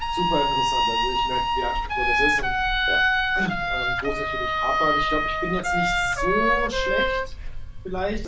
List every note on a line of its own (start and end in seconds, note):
0.00 1.87 A#5
1.89 2.42 G#5
2.42 3.48 F#5
3.48 4.02 F5
4.03 5.63 D#5
5.63 6.16 F5
6.16 6.69 C#5
6.71 7.25 C5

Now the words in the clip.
super interessant. Also ich merke, wie anspruchsvoll das ist und Ja. ähm, wo es natürlich hapert. Ich glaube, ich bin jetzt nicht so schlecht vielleicht.